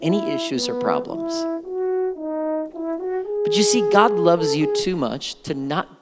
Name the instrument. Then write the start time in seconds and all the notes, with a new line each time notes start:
horn
0.00 E4
0.52 B3
1.08 E4
1.63 F#4
2.15 D#4
2.74 E4
2.99 F#4
3.24 G#4
4.36 A4
4.60 G#4